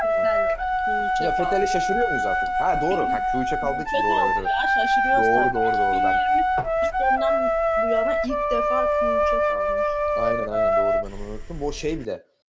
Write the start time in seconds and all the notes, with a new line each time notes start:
0.00 E5
0.57 F#5
3.85 A5
4.44 G5
5.52 F#5
6.63 E5
6.91 F#5
7.03 G5
7.16 E5
8.28 D5
10.50 E5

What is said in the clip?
Evet. Fetel var. Q3'e Ya Fethel'e şaşırıyor muyuz artık? Ha doğru. Ha, Q3'e kaldığı için doğru. Evet, evet. Ya şaşırıyoruz Doğru, tabii. doğru, doğru. Ben- 2020 sondan bu yana ilk defa Q3'e kalmış. Aynen aynen doğru ben onu unuttum. Bu şey bir de